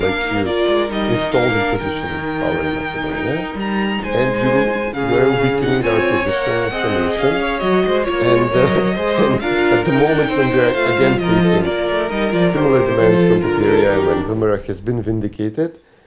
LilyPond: <<
  \new Staff \with { instrumentName = "violin" } { \time 4/4 \tempo 4 = 134 f''4 d''4 dis''4 f''4 | g''1 | ais''4 gis''2 f''4~ | f''8 fis''8 gis''4 fis''2 |
f''4 dis''4 cis''4 dis''4~ | dis''4 f''4 g''2 | f''4 dis''4 d''4 dis''8 d''8 | c''2 ais'2 | }
  \new Staff \with { instrumentName = "violin" } { \time 4/4 ais'1~ | ais'1~ | ais'4 c''2 gis'4~ | gis'4 cis''2 dis''4~ |
dis''8 cis''4 c''8 cis''2 | c''4 ais'2 c''4~ | c''4 ais'8 a'8 ais'2~ | ais'4 a'4 ais'8 a'8 g'4 | }
  \new Staff \with { instrumentName = "viola" } { \time 4/4 d'8 dis'8 f'4 dis'4. d'8 | dis'1~ | dis'2. cis'4~ | cis'8 dis'8 f'4 ais'4 gis'4~ |
gis'4 fis'4 f'4 ais'4 | gis'8 g'8 f'4 dis'2 | f'2. dis'8 f'8 | g'4 f'2 dis'8 d'8 | }
  \new Staff \with { instrumentName = "cello" } { \time 4/4 ais4. gis8 g8 dis8 ais4 | dis2. dis'4 | g4 gis2 cis4~ | cis4 c'4 ais4 c'4 |
cis'4 fis8 gis8 ais8 gis8 fis4 | gis4 d'4 dis'8 d'8 c'8 ais8 | a8 g8 f4 ais8 a8 g8 f8 | dis8 c8 f4 d4 dis4 | }
>>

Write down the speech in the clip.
like you installed in position of power in Macedonia, right. and you will you are weakening our position as a nation, and uh, and at the moment when we are again facing similar demands from Bulgaria and when Vimera has been vindicated,